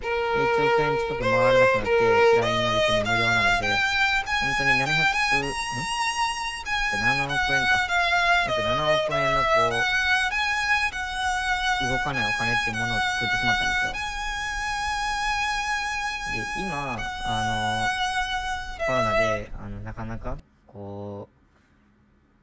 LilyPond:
\new Staff \with { instrumentName = "violin" } { \time 4/4 \tempo 4 = 99 ais'2 c''4 ais'4 | dis''4 f''4 g''4 gis''4 | g''8 gis''8 ais''2 gis''4 | fis''4 f''4 dis''4 e''4 |
fis''4 gis''4 fis''2 | gis''4 fis''2 gis''4~ | gis''1 | fis''2. e''4 | }